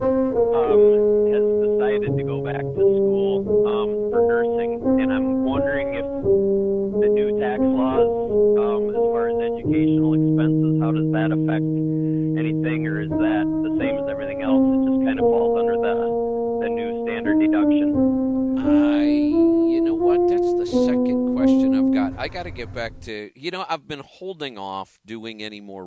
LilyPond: \new Staff \with { instrumentName = "tuba" } { \time 4/4 \tempo 4 = 87 c'8 ais8 gis2 cis4 | g4 gis4 ais4 c'4 | cis'4 g4 gis4 c'8 ais8 | gis4 ais4 dis2~ |
dis2. dis'4 | cis'4 c'4 ais2~ | ais4 dis'8 d'8 c'4 d'4 | e'4 f'4 b4 c'4 | }